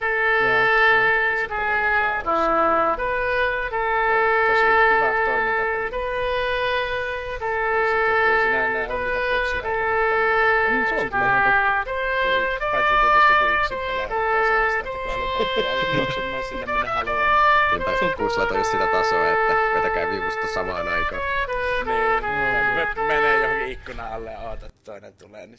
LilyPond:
\new Staff \with { instrumentName = "oboe" } { \time 4/4 \tempo 4 = 81 a'2 gis'4 e'4 | b'4 a'2. | b'2 a'2 | b'4 a'2 g'4 |
c''4 d''4. c''8 a'4 | c''2~ c''8 d''16 e''16 d''4 | c''8 ais'8 a'2. | d''8 cis''8 b'8 a'8 gis'4 a'4 | }